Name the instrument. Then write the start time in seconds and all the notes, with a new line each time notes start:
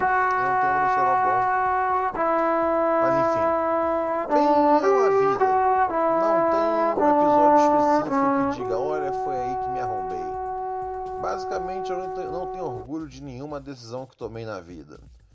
trombone
0.00 F#4
2.15 E4
4.29 D4
4.82 G4
5.39 F#4
5.89 E4
6.98 D4
8.06 C#4
8.57 F#4